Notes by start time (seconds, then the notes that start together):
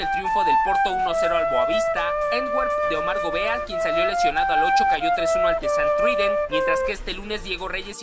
0.00 G5
0.23 A5
0.66 G5
0.87 F#5
1.08 E5
1.94 D5
3.69 E5
4.10 F5
4.33 G5
4.99 F5
5.17 E5
5.62 D5
6.51 C5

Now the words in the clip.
el triunfo del Porto 1-0 al Boavista. Antwerp de Omar Gobea, quien salió lesionado al 8, cayó 3-1 ante St. Triden, mientras que este lunes Diego Reyes